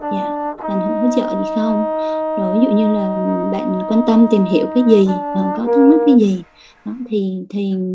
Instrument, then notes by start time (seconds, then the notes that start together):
trombone
0.00 D4
0.62 D#4
5.06 D4
5.64 A#3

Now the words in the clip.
Dạ cần hỗ trợ gì không? Rồi ví dụ như là bạn quan tâm tìm hiểu cái gì uh, có thắc mắc cái gì. Đó thì thì